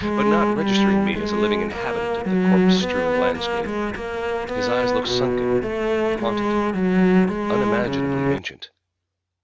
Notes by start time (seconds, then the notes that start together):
0.01 G#3
0.56 G3
1.14 G#3
1.71 A#3
2.25 F#3
2.80 B3
3.35 A#3
3.66 G#3
3.95 A#3
4.48 B3
5.06 B2
5.62 A3
6.19 G#3
6.74 F#3
7.28 G#3
7.85 C#3